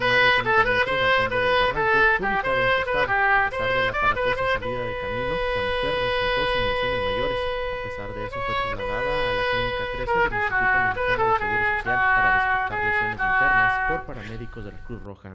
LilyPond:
\new Staff \with { instrumentName = "oboe" } { \time 4/4 \tempo 4 = 137 b'4 a'8 b'8 c''4 b'4 | a'4 g'8 c''4 b'8 g'4 | c''4 d''8 b'8 c''8 b'4.~ | b'1~ |
b'2. cis''4 | b'2. ais'8 gis'8 | fis'4 b'8 a'8 gis'4 fis'4~ | fis'4 gis'4 fis'2 | }